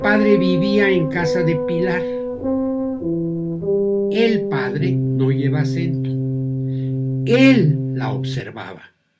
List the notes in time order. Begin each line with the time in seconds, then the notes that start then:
0.00 C4
1.18 B3
2.42 C4
3.00 E3
3.61 G3
4.77 C3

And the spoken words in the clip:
padre vivía en casa de Pilar. El padre no lleva acento. Él la observaba.